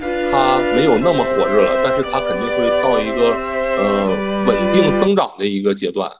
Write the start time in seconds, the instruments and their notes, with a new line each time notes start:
0.00 cello D4, viola F4, violin B4 F5
1.00 cello C4, viola G4, violin C5 E5
2.02 cello B3, violin D5
3.03 cello C4, violin C5 E5
4.06 cello G3, violin B4 D5
4.57 viola F4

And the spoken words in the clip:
它没有那么火热了，但是它肯定会到一个呃稳定增长的一个阶段。